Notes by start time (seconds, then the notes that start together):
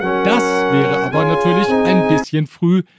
0.00 F#3 C#4 A#4 F#5
1.10 C#4 F4 G#4 G#5
1.67 C4 D#4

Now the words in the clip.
Das wäre aber natürlich ein bisschen früh,